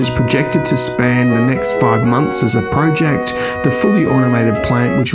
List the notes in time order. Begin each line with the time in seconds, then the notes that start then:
0.00 B2 D#4 F#4 B4
1.01 B3 D#5
1.26 A#3 C#4
1.50 G#3 B3 G#4 E5
2.01 A#3 C#4 F#4 F#5
2.52 F#3 F#4 A#4
3.03 B3 B4 D#5
4.02 C4 G#4 D#5
4.54 C#4 E5
4.78 C#5